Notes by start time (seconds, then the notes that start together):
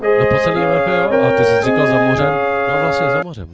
0.00 G#3 G#4 C5 D#5
0.55 C#4 C#5 F5
1.10 C4 A#4 G5
1.37 A#3
1.62 C4 G#4 D#5 G#5
2.18 C#4 C#5 F5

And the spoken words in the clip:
No po celé Evropě jo, a ty jsi říkal za mořem, no vlastně za mořem,